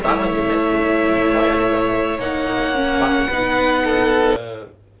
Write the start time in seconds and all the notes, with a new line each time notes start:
0.00 A3 E4 C#5 E5
2.18 A#3 D#4 F#5
2.74 C#4
3.27 B3 D#4 B4
3.84 A4